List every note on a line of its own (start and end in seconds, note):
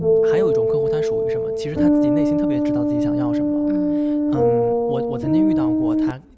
0.00 1.74 A3
1.76 4.34 D4
4.34 5.21 A#3
5.22 6.09 D#4